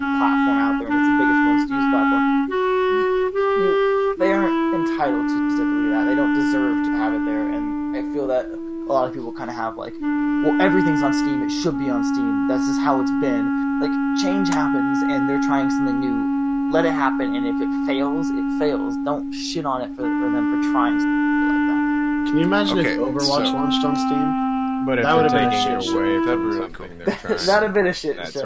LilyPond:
\new Staff \with { instrumentName = "clarinet" } { \time 4/4 \tempo 4 = 72 cis'4 d'4 cis'4 fis'4 | g'4 e'4 d'2~ | d'2 e'2 | d'2 cis'2~ |
cis'1~ | cis'1 | d'1 | c'2 b4 e'4 | }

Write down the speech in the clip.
platform out there and it's the biggest, most used platform. You, you they aren't entitled to specifically that. They don't deserve to have it there, and I feel that a lot of people kind of have like, well, everything's on Steam. It should be on Steam. That's just how it's been. Like change happens, and they're trying something new. Let it happen, and if it fails, it fails. Don't shit on it for, for them for trying something like that. Can you imagine Okay, if Overwatch so- launched on Steam? But if That would've been a shit show. That'd be really cool. That'd have been a shit that's show.